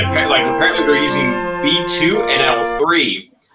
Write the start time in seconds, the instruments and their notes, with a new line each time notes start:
0.00 bassoon C4, clarinet E4, oboe C5, flute G5
0.36 bassoon A#3
0.69 bassoon A3, clarinet F4, flute A5
1.07 bassoon G3
1.40 bassoon F3
2.12 bassoon A#3, oboe D5, flute F5